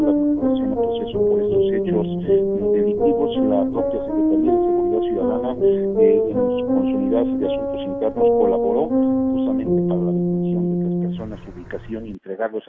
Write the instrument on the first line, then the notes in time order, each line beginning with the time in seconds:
tuba
0.00 D4
0.40 C4
0.75 A#3
1.13 G#3
1.51 G3
1.86 F3
2.26 G3
2.60 G#3
2.99 A#3
3.34 C4
3.75 C#4
4.08 D#4
4.46 F4
5.20 B3
5.59 G3
5.94 A3
6.34 B3
6.67 C4
7.41 C#4
8.16 A#3
8.89 C4
9.65 F3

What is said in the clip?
la vinculación al proceso por estos hechos mm, delictivos. La propia Secretaría de Seguridad Ciudadana en su, con su unidad de asuntos internos colaboró justamente para la detención de estas personas, su ubicación y entregarlos